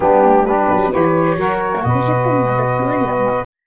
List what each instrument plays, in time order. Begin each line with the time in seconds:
0.00 tuba G3, trombone B3, saxophone D4, flute G4
0.45 trombone D4, saxophone G4, flute B4
0.69 tuba F#3
0.91 tuba E3, trombone G4, saxophone B4, flute C#5
1.36 tuba F#3, trombone F#4, saxophone A#4
1.83 tuba B2, saxophone B4, flute D#5
2.98 tuba B3